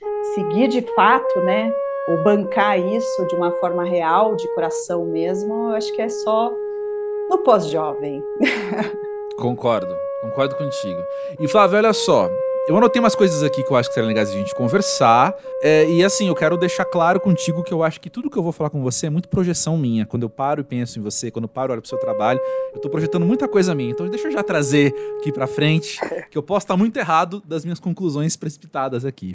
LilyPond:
\new Staff \with { instrumentName = "horn" } { \time 4/4 \tempo 4 = 74 gis'4 ais'8 c''8 cis''4 c''4~ | c''4 ais'4 gis'2~ | gis'1 | cis''2 c''8 ais'8 c''4~ |
c''4 cis''2 c''4~ | c''2 cis''2~ | cis''2. c''4 | gis'1 | }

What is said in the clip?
seguir de fato, né? Ou bancar isso de uma forma real, de coração mesmo, eu acho que é só no pós-jovem. Concordo, concordo contigo. E Flávio, olha só, eu anotei umas coisas aqui que eu acho que seriam legais a gente conversar. É, e assim, eu quero deixar claro contigo que eu acho que tudo que eu vou falar com você é muito projeção minha. Quando eu paro e penso em você, quando eu paro e olho pro seu trabalho, eu tô projetando muita coisa minha. Então deixa eu já trazer aqui pra frente, que eu posso estar muito errado das minhas conclusões precipitadas aqui.